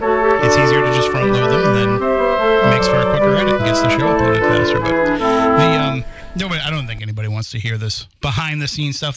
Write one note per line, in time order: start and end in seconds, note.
0.00 0.38 A3
0.00 0.21 F#4
0.00 1.20 A4
0.00 0.39 C#5
0.21 0.38 G4
0.38 1.18 D3
0.38 1.18 F#4
0.38 1.99 D5
1.18 1.40 G3
1.18 2.38 G4
1.18 1.99 B4
1.40 1.60 A3
1.60 1.98 G3
1.98 2.17 C4
1.98 3.19 C5
1.98 2.78 E5
2.17 2.37 B3
2.38 2.58 A3
2.38 3.19 A4
2.60 2.78 G3
2.78 3.17 F#3
2.78 3.58 D5
3.17 3.57 G3
3.17 3.37 G4
3.17 3.99 B4
3.37 3.57 F#4
3.58 3.99 G#3
3.58 4.38 E4
3.58 3.98 E5
3.99 4.39 A3
3.99 4.79 A4
3.99 4.17 D5
4.17 4.37 C5
4.38 4.79 D3
4.38 4.78 F4
4.38 5.17 B4
4.78 5.19 E3
4.78 4.98 E4
4.78 5.19 G#4
5.00 5.19 D4
5.17 5.99 A2
5.17 5.99 C4
5.17 5.99 E4
5.17 5.97 A4